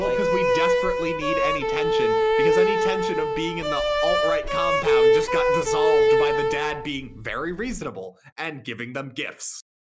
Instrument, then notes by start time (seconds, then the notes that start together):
violin
0.00 B4
1.20 C#5
1.60 A4
3.62 D5
4.47 C#5
4.84 A4
5.27 B4
5.64 A4